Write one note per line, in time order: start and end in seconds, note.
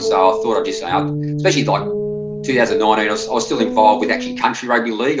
0.00 0.88 A3
0.89 1.77 D3
1.77 2.65 G#3
2.65 3.53 A3
3.53 4.41 B3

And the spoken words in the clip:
So I thought I'd just say, especially like 2019, I was, I was still involved with actually country rugby league.